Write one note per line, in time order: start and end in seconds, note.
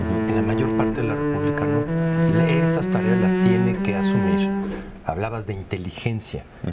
0.00 0.94 A2
0.95 1.87 D3
1.87 2.80 E3
2.80 3.74 F#3
3.76 4.70 G3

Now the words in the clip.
En la mayor parte de la República no. Esas tareas las tiene que asumir. Hablabas de inteligencia.